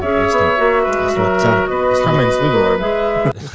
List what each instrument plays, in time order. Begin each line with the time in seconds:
0.00 bassoon C#4, clarinet G#4, oboe C#5, flute E5
0.30 bassoon B3
0.56 bassoon A#3, clarinet F#4
0.82 bassoon G#3, oboe B4
1.14 bassoon F#3, oboe A#4
1.66 bassoon B3, oboe B4, flute D#5
2.51 bassoon A#3
2.79 bassoon G#3, clarinet G#4, flute E5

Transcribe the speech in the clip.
bīstami. Es ļoti ceru, es ļoti... Kamenes lidojumu.